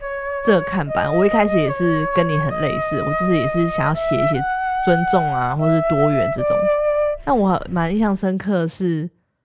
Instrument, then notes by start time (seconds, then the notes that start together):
flute
0.00 C#5
0.86 D#5
1.68 C#5
2.49 D#5
3.93 E5
4.33 F#5
5.58 E5
6.37 D5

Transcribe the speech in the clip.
这个看板，我一开始也是跟你很类似，我就是也是想要写一些尊重啊，或是多元这种。但我蛮印象深刻的是，